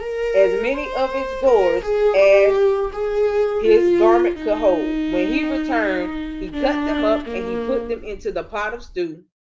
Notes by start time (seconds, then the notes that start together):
0.00 A#4
0.72 C5
1.46 A#4
1.82 G#4
2.19 G4
2.92 G#4
3.64 F4
4.35 D#4
6.52 D4
7.25 A#3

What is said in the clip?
as many of its gourds as his garment could hold. When he returned, he cut them up and he put them into the pot of stew.